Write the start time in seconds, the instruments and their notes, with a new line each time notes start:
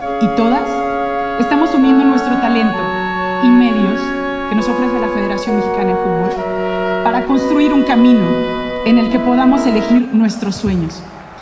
0.00 bassoon C#4, clarinet G#4, oboe C#5, flute F5
1.80 bassoon A3, clarinet C#4, flute F#5
2.26 bassoon G#3
2.71 bassoon F#3, clarinet F#4, flute A5
3.63 bassoon C#4, flute G#5
4.54 bassoon B3, clarinet F4
5.44 bassoon A#3, clarinet F#4, flute F#5
6.35 bassoon F#3, oboe A#4, flute E5
7.26 bassoon B3, oboe B4, flute D#5
8.20 bassoon B2
9.06 bassoon G#3, clarinet E4, flute E5
9.54 oboe A#4